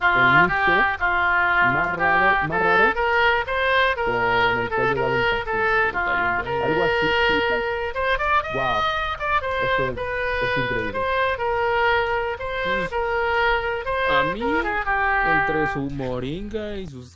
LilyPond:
\new Staff \with { instrumentName = "oboe" } { \time 4/4 \tempo 4 = 121 f'4 g'4 f'2 | g'4 a'4 ais'4 c''4 | ais'4. a'8 ais'4 a'4 | f'4 ais'2. |
c''8 d''8 dis''4. d''8 c''4 | b'2 c''4 ais'4~ | ais'4 c''4 ais'2 | c''4 ais'8 gis'8 g'2 | }